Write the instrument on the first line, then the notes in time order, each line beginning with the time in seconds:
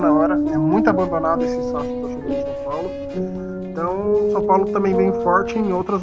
tuba
0.00 D4
0.45 D#4
0.90 C#4
1.34 B3
2.27 C#4
3.14 F#3
4.03 G#3
4.90 A#3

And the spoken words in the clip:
na hora. É muito abandonado esse sócio torcedor de São Paulo. Então, São Paulo também vem forte em outras